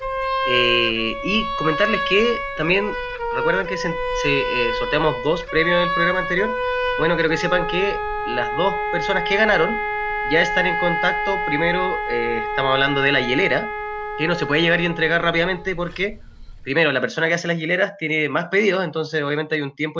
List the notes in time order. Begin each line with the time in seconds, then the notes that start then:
0.00 C5
0.95 C#5
2.74 B4
3.18 A#4
3.64 B4
5.47 C#5
6.36 B4
7.28 G#4